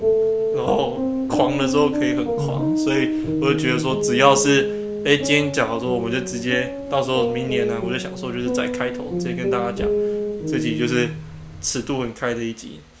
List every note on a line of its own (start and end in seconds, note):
0.00 0.65 A3
0.66 0.96 A#3
0.96 1.29 C4
1.30 1.59 D4
1.59 1.92 C4
1.92 2.24 D4
2.25 2.57 A#3
2.57 3.22 D#4
3.24 3.88 D#3
3.88 5.18 G#3
5.19 5.84 C#4
5.84 6.49 F#3
6.49 7.14 C#4
7.14 7.47 A#3
7.47 7.80 G#3
7.80 8.45 F#3
8.45 9.10 B3
9.10 9.42 F3
9.42 9.75 G3
9.77 10.40 G#3
10.40 11.05 D#3